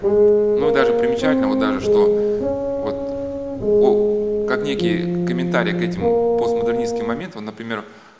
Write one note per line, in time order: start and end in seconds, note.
0.02 0.61 G#3
0.61 1.20 A#3
1.20 1.80 C4
1.82 2.39 G#3
2.39 3.59 C#4
3.61 4.77 G#3
4.77 5.97 F3
6.01 7.21 A#3